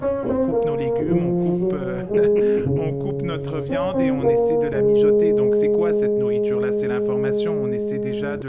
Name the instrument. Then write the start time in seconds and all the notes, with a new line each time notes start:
tuba
0.01 C#4
0.28 C4
0.52 A#3
1.08 F3
1.60 F#3
2.09 G#3
2.64 C#3
3.69 C#4
3.93 C4
4.22 A#3
4.71 G#3